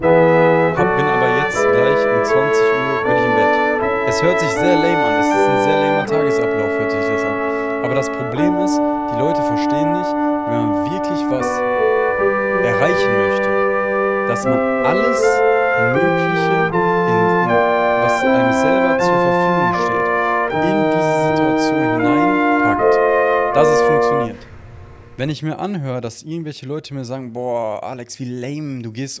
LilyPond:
<<
  \new Staff \with { instrumentName = "trumpet" } { \time 4/4 \tempo 4 = 79 e''4 d''2 cis''4 | d''4 e''4 fis''4 g''4 | e''2. fis''4~ | fis''2. d''4~ |
d''2. e''4 | f''4 g''4 a''4 g''4~ | g''4 a''4 d''4 g''4~ | g''4 f''4 dis''4 d''4 | }
  \new Staff \with { instrumentName = "horn" } { \time 4/4 gis'4 a'4 b'4 a'4~ | a'2. b'4 | a'1~ | a'2. b'4~ |
b'2. c''4~ | c''4. ais'8 a'4 d''4 | c''2 ais'2~ | ais'2 c''4 ais'4 | }
  \new Staff \with { instrumentName = "trombone" } { \time 4/4 b4 fis'4 e'2 | d'4 e'4 d'2 | cis'2. d'4~ | d'2. fis'4 |
g'1 | a'4 g'4 f'2 | e'4 f'2 dis'4~ | dis'4 f'2. | }
  \new Staff \with { instrumentName = "tuba" } { \time 4/4 e4 fis4 gis4 a4 | b4 cis'4 d'4 g4 | a2. d'4~ | d'2. b8 a8 |
g8 fis8 g2 c'8 b8 | a4 e4 f4 ais4 | c'4 f4 ais4 dis4 | dis'4 d'4 a4 ais4 | }
>>